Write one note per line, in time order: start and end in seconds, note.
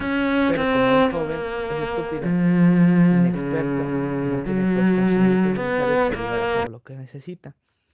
0.00 0.55 C#4
0.56 1.11 C4
1.11 2.22 A#3
2.23 3.34 F3
3.34 4.44 C#3
4.44 5.56 F#3
5.56 6.11 B3
6.14 6.67 A#3